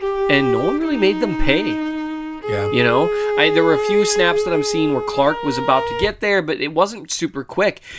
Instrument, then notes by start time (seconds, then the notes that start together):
violin
0.00 G4
0.82 D#4
2.41 G#4
5.28 A#4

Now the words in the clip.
and no one really made them pay. Yeah. You know, I there were a few snaps that I'm seeing where Clark was about to get there, but it wasn't super quick.